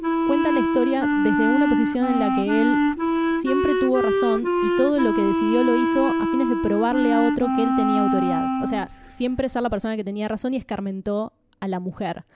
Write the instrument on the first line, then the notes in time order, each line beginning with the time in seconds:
clarinet
0.00 E4
0.97 D4
1.98 C4
2.45 D4
2.96 E4
3.43 F#4
3.91 G4
4.41 F4
4.95 E4
6.88 D4
7.37 C4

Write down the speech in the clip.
cuenta la historia desde una posición en la que él siempre tuvo razón y todo lo que decidió lo hizo a fines de probarle a otro que él tenía autoridad. O sea, siempre ser la persona que tenía razón y escarmentó a la mujer.